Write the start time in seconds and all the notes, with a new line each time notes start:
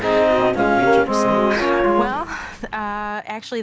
0.00 C4 D#4 G#4 D#5
0.30 F#4
0.54 G#3 C#4 F4 F5
0.80 A#3 G4
1.05 G#3 C4 G#4 D#5
1.33 F#4
1.55 A#3 C#4 F4 C#5
1.83 G#3 F4